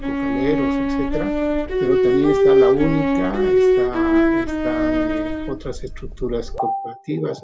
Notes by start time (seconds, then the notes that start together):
0.00 C#4
1.11 D4
1.69 F#4
2.23 G4
2.77 C#4
3.33 F#4
3.93 E4
4.46 D#4